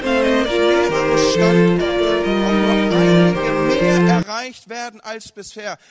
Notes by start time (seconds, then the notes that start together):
0.00 A3 C4 C5 F5
0.22 D#5
0.44 A#3 F4 A#4 D5
0.88 D#3 G4 C5
1.32 F3 F4 A4
1.79 A#3 A#4 D5
1.99 A3
2.24 G3 D#5
2.46 D#4
2.89 F3 F4 D5
3.33 D#3 G4 C5
3.79 F3 F4
3.99 A4
4.12 D#4